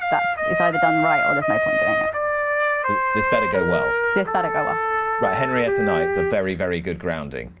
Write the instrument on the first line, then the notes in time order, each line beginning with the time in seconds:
trumpet
0.00 F5
0.36 D#5
0.72 F5
1.41 D#5
2.13 D5
2.83 C5
3.53 A#4
4.26 A4
5.66 G4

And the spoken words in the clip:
That's it's either done right or there's no point doing it. So this better go well. This better go well. Right, Henrietta Knight's a very, very good grounding.